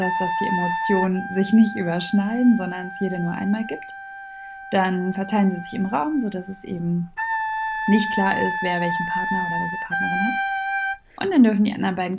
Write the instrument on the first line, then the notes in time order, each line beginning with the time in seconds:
trumpet
0.00 A5
1.08 G5
7.16 A5
9.90 G5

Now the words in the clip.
hast, dass die Emotionen sich nicht überschneiden, sondern es jede nur einmal gibt, dann verteilen sie sich im Raum, sodass es eben nicht klar ist, wer welchen Partner oder welche Partnerin hat. Und dann dürfen die anderen beiden